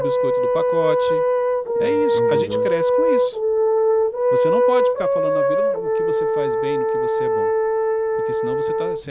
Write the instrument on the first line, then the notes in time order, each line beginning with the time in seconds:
horn
0.00 B4
1.66 A#4
2.50 B4
3.32 A4
4.13 B4
4.95 C#5
5.74 A4